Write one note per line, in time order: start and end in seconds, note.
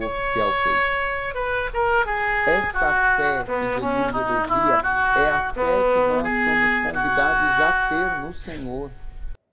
0.00 1.34 C#5
1.34 1.69 B4
1.73 2.05 A#4
2.05 2.73 G#4
2.73 3.43 F#4
3.47 3.80 B3
3.80 4.12 C#4
4.12 4.47 D#4
4.49 4.83 E4
4.83 5.52 F#4
5.56 6.23 B3
6.23 6.93 G#4
6.93 8.33 F#4